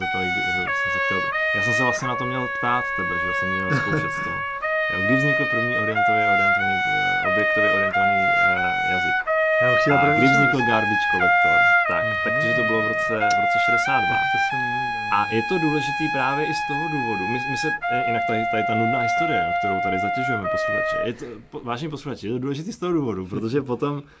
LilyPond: \new Staff \with { instrumentName = "trumpet" } { \time 4/4 \tempo 4 = 91 fis''4 cis''4 dis''4 cis''4~ | cis''2. dis''4~ | dis''4 f''4 fis''4 dis''4 | f''4 fis''4 dis''4 f''4 |
gis''4 f''4 dis''2 | f''4 g''4 gis''2~ | gis''2. f''4~ | f''2. dis''4 | }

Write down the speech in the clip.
zeptali, kdy, že jsem se chtěl, já jsem se vlastně na to měl ptát tebe, že jsem měl zkoušet z toho. Jo, kdy vznikl první orientově orientovaný, eh, objektově orientovaný uh, jazyk? Já bych a kdy vznikl Garbage Collector? Tak, mm-hmm. takže to bylo v roce, v roce 62. Tak to jsem, a je to důležitý právě i z toho důvodu. My, my se, jinak tady, tady ta nudná historie, o kterou tady zatěžujeme posluchače, je to, vážení posluchači, je to důležitý z toho důvodu, protože potom